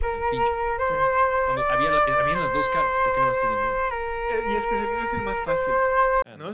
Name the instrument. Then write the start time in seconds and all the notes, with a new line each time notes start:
flute
0.02 A#4
0.78 C5
1.56 D5
2.34 C5
3.90 A#4
5.47 C5